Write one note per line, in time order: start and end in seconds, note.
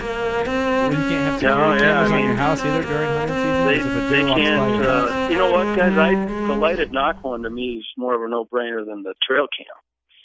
0.00 0.45 A#3
0.45 0.92 C4
0.92 1.39 C#4
1.43 2.38 G#3
2.38 2.58 C#4
2.58 2.82 C4
2.83 3.28 A#3
3.28 3.75 C4
3.77 4.36 C#4
4.37 4.84 G#3
4.85 5.07 C#4
5.07 5.31 C4
5.31 5.54 A#3
5.54 5.78 G#3
5.80 6.27 G3
6.27 6.74 G#3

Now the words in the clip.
You know what I mean? Well, you can't have No, security yeah, cameras I on your house either during hunting season. They, if a deer walks can't. by your uh, house, you know what, guys? I the lighted nock one to me is more of a no-brainer than the trail cam.